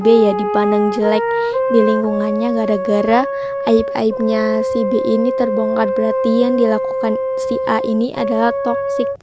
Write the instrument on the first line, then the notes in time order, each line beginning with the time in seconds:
horn
0.00 G#4
1.02 A#4
1.53 C5
2.03 C#5
4.09 C5
8.13 C#5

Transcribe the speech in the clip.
B ya dipandang jelek di lingkungannya gara-gara aib-aibnya si B ini terbongkar. Berarti yang dilakukan si A ini adalah toxic